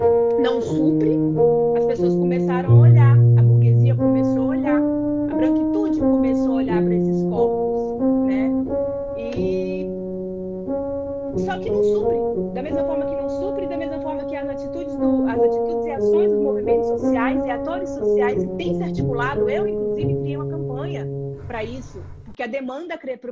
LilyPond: \new Staff \with { instrumentName = "tuba" } { \time 4/4 \tempo 4 = 90 ais4 dis4 ais4 f4 | ais,2 c'4 d'4 | dis'4 c'4 f4 ais4 | c'4 cis'4 fis2 |
cis'4 fis8 gis8 ais8 fis8 cis'4~ | cis'2~ cis'8 c'8 ais4 | gis4 ais8 c'8 cis'4 gis8 fis8 | f8 cis8 gis4 cis2 | }